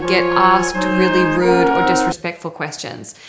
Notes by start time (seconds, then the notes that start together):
0.00 F3 F4 C#5 G#5
0.73 F#3 D#4 C5
1.07 G#3
1.40 A#3 C#4 A#4 F#5
1.79 C4 D#4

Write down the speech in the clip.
get asked really rude or disrespectful questions.